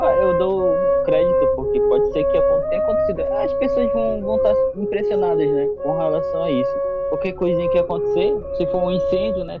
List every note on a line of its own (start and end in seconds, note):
0.00 0.51 C5
0.56 1.05 C#5
1.05 1.58 C5
1.59 2.11 G#4
2.11 2.61 C#5
2.61 3.14 D#5
3.15 4.20 C#5
4.21 4.73 C5
4.76 5.77 G#4
5.77 7.34 C#5
7.38 7.88 C5
7.88 8.40 G#4
8.41 9.46 C#5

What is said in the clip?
eu dou crédito, porque pode ser que tenha acontecido. As pessoas vão, vão estar impressionadas, né, com relação a isso qualquer coisinha que acontecer, se for um incêndio, né,